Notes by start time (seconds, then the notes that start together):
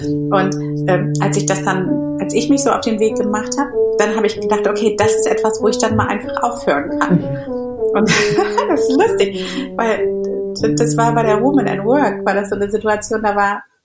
0.00 D3
1.86 D4
2.49 C#4
3.09 B3
3.71 A3
4.36 G#3
4.99 A3
5.59 B3
6.22 C#4
6.88 D4
7.20 C#4
7.46 B3
7.78 A3
8.12 G#3
8.72 A3
9.06 G3
9.32 F#3
9.96 G3
10.59 D3
11.23 G3